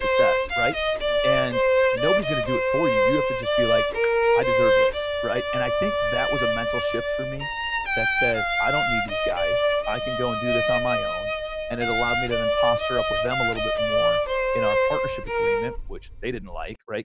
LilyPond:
\new Staff \with { instrumentName = "violin" } { \time 4/4 \tempo 4 = 122 c''4 f''8 dis''8 d''4 c''4 | d''8 dis''8 c''2 d''4 | ais'4 c''4 d''2~ | d''2. ais''4 |
g''4 f''4. dis''8 d''4 | dis''1 | f''4 d''4 dis''4 f''8 dis''8 | d''4 c''2 ais'4 | }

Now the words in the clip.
success, right? Yeah. And nobody's going to do it for you. You have to just be like, I deserve this, right? And I think that was a mental shift for me that said, I don't need these guys. I can go and do this on my own and it allowed me to then posture up with them a little bit more in our partnership agreement, which they didn't like, right?